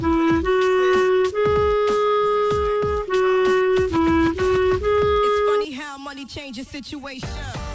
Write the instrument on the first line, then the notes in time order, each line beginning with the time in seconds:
clarinet
0.00 E4
0.42 F#4
1.31 G#4
3.07 F#4
3.89 E4
4.34 F#4
4.80 G#4